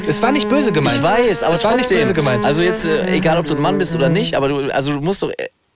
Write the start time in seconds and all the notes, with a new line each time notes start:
0.00 G#3
0.85 C#4
1.05 B3
1.28 A#3
1.68 B3
1.92 A3
2.15 G#3
2.58 A3
2.81 G#3
3.01 F#3
3.23 E3
3.43 D3
3.88 E3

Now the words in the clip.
Es war nicht böse gemeint. Ich weiß, aber es war nicht böse gemeint. Also jetzt, äh, egal ob du ein Mann bist oder nicht, aber du, also du musst doch, äh,